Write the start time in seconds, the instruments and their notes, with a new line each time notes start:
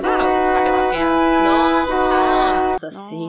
0.00 bassoon D#4, clarinet F#4, oboe B4, flute F#5
0.93 bassoon E4, clarinet E4, flute G#5
1.86 bassoon D#4, clarinet F#4, flute F#5